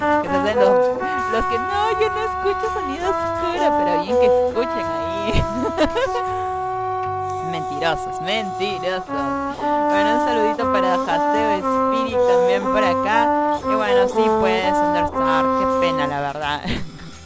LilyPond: \new Staff \with { instrumentName = "trombone" } { \time 4/4 \tempo 4 = 119 d'8 cis'8 b4 fis'2~ | fis'2 e'4 d'4 | b4 e'2. | fis'1~ |
fis'2 cis'4 d'4~ | d'4 c'4 d'4 c'4 | b4 c'4 d'4 c'8 b8 | a4 d'4 c'2 | }